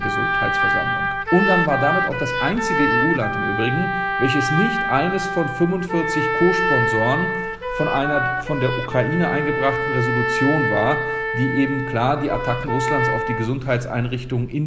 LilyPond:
\new Staff \with { instrumentName = "oboe" } { \time 4/4 \tempo 4 = 142 g'2. a'4 | g'4 b'4 a'4. g'8~ | g'1~ | g'2 a'2~ |
a'2 b'4 fis'4 | b'4 a'2.~ | a'1~ | a'4 b'4 a'2 | }